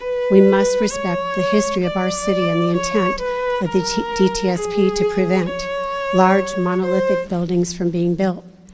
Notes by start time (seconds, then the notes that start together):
0.00 B4
0.89 C#5
1.83 D5
2.74 C#5
3.18 B4
3.64 A#4
4.56 G#4
5.45 C#5
6.82 C5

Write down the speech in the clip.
We must respect the history of our city and the intent of the T- DTSP to prevent large monolithic buildings from being built.